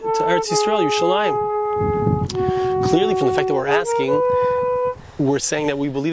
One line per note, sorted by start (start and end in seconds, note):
0.00 0.44 A4
0.44 2.26 G#4
2.28 3.62 F#4
3.62 3.82 G#4
3.82 4.05 A#4
4.05 4.96 B4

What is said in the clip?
to Eretz Yisrael, Yerushalayim. Clearly, from the fact that we're asking, we're saying that we believe